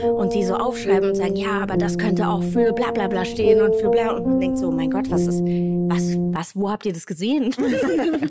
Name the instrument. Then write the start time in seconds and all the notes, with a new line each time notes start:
tuba
0.00 A#3
0.85 G3
1.73 F3
2.55 A#3
3.43 A3
3.83 A#3
4.24 C4
5.10 F3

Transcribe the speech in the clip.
und die so aufschreiben und sagen, ja, aber das könnte auch für bla bla bla stehen und für bla. Und man denkt so, oh mein Gott, was ist, was, was, wo habt ihr das gesehen?